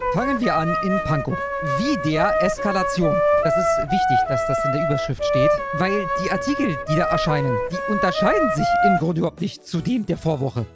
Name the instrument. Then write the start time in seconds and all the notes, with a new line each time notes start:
flute
0.00 B4
0.19 C#5
0.41 D#5
1.29 C#5
2.11 D#5
2.57 C#5
3.00 D5
3.42 E5
3.87 F#5
4.25 E5
5.19 D5
5.57 C#5
6.86 D#5
7.26 B4
7.71 C#5
8.13 D#5
8.57 F5